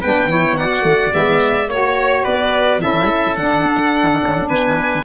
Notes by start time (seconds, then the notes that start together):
0.00 B3 D4 B4 G5
0.28 E4 C#5
0.56 F#4 D5 F#5
0.82 A3
1.11 G#3 B3 E5
1.68 A#3 F#4 C#5
2.24 B3 B4 D5
2.79 C#4 E4 A4 E5
3.36 D4 F#5
4.22 C#4
4.48 B3 B4 G#5